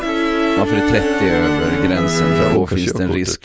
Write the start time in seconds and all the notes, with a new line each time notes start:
0.00 C#4 E4 E5
0.06 A4
0.64 D4 F#5
0.98 C#4
1.28 D3 D4
1.61 C#4
1.92 E3 B3 G#4 E5